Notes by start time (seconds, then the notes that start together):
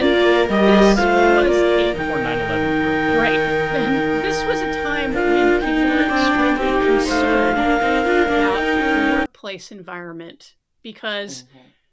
0.00 A#3 F4 A#4 D5
0.49 G3 G4 D#5
0.95 A3 F4 C5 F5
1.46 A#3 A#4 D5
1.93 D#3 D#4 G5
5.12 D4 F4 F5
5.59 D#4 G5
5.87 D4
6.08 C4 D4 D5
6.36 B3
6.55 C4 D#4 G4
6.82 A#3
7.04 A3 C5 F5
7.55 A#3 D4 A#4
7.81 C4 D#4
8.05 D4 F4
8.27 A#3 D4
8.53 D#4 G5
8.79 C#4